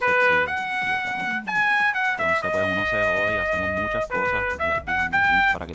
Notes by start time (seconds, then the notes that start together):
0.00 B4
0.46 F#5
1.46 G#5
1.94 F#5
2.18 E5
2.41 D#5
4.10 B4
4.58 E5
4.87 F#5
5.12 G5